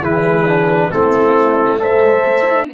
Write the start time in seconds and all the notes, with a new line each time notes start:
0.00 E3 E4 G#4 B4
0.47 D4
0.91 A3 C4 E4 A4
1.79 A4 C5 E5